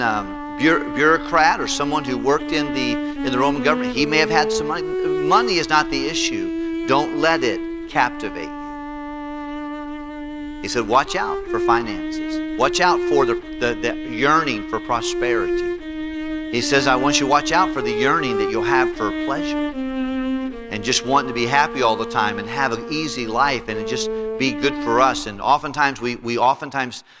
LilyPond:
\new Staff \with { instrumentName = "viola" } { \time 4/4 \tempo 4 = 76 d'2 cis'4 d'4 | cis'8 b8 a4 fis'4 e'4~ | e'2 d'2~ | d'2 g'8 f'8 dis'4 |
f'4 dis'2 f'4 | dis'4 d'4 dis'8 gis'8 g'8 f'8 | dis'8 d'8 c'4 ais2~ | ais2 a4 d'4 | }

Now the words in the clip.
um, bureaucrat or someone who worked in the, in the Roman government. He may have had some money. Money is not the issue. Don't let it captivate you. He said, Watch out for finances. Watch out for the, the, the yearning for prosperity. He says, I want you to watch out for the yearning that you'll have for pleasure and just wanting to be happy all the time and have an easy life and just be good for us. And oftentimes we, we oftentimes